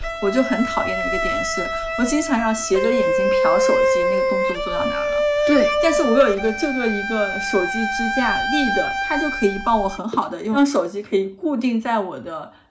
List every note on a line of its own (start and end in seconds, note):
0.02 2.74 E5
2.74 4.55 C5
4.55 6.36 D5
6.37 9.99 G5